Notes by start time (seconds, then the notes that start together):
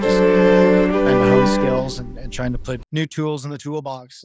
0.00 F#3 D4 A4 C5
0.90 G3 G4 B4